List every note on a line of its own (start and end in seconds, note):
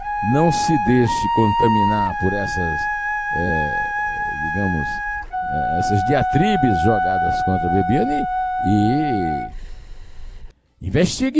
0.00 1.05 G#5
1.05 2.08 A#5
2.08 5.24 G#5
5.30 9.51 F#5